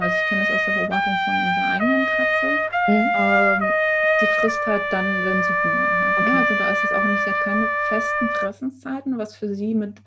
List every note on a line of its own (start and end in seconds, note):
0.00 0.90 D#5
0.90 1.79 G5
1.79 2.69 D#5
2.72 3.60 F5
3.60 4.47 D#5
4.47 8.50 D5